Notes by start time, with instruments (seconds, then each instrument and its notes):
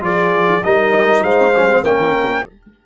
0.00 tuba F3, trombone F4, horn G#4, trumpet D5
0.63 tuba G3, trombone D#4, horn A#4, trumpet D#5
1.22 tuba G#3, horn C5, trumpet F5
1.54 trombone C#4
1.69 trombone C4
1.83 tuba A#3, trombone C#4, horn A#4, trumpet G5